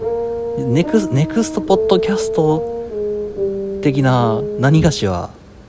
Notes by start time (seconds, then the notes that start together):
0.00 A#3
0.83 D#4
1.67 A3
2.49 A#3
2.89 G#3
3.35 G3
4.16 G#3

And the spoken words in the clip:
ネクスネクストポッドキャスト的な何がしは